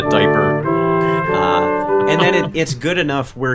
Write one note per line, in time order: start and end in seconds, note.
0.00 0.62 D3
0.00 0.64 A3
0.00 0.62 F#4
0.00 0.62 D5
0.62 1.25 E3
0.62 1.26 E4
0.62 1.24 G4
0.62 1.87 C5
1.24 1.86 F#3
1.24 2.51 D4
1.24 1.86 A4
1.86 2.48 G3
1.86 2.49 G4
1.86 2.49 B4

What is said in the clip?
a diaper. Uh, and then it, it's good enough where